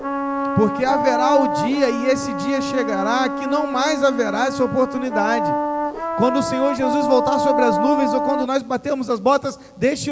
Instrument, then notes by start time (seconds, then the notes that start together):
trombone
0.00 C#4
0.86 D4
1.72 C#4
5.09 D4
5.95 E4
6.80 D4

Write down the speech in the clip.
Porque haverá o dia, e esse dia chegará, que não mais haverá essa oportunidade. Quando o Senhor Jesus voltar sobre as nuvens, ou quando nós batermos as botas deste